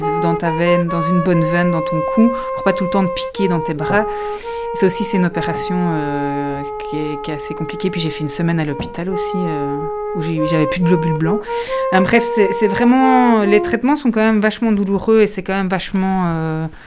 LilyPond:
\new Staff \with { instrumentName = "saxophone" } { \time 4/4 \tempo 4 = 139 gis'4 ais'8 c''8 cis''4 c''4~ | c''2.~ c''8. ais'16~ | ais'8. gis'4. ais'4.~ ais'16~ | ais'16 gis'2.~ gis'8.~ |
gis'1 | ais'4 gis'2. | c''4 ais'4 gis'8 ais'8 c''4 | ais'2 a'4 f'4 | }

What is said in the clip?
dans ta veine, dans une bonne veine, dans ton cou, pour pas tout le temps te piquer dans tes bras. C'est aussi, c'est une opération euh, qui, est, qui, est, assez compliquée. Puis, j'ai fait une semaine à l'hôpital aussi. Euh, où j'avais plus de globules blancs. bref, c'est vraiment les traitements sont quand même vachement douloureux et c'est quand même vachement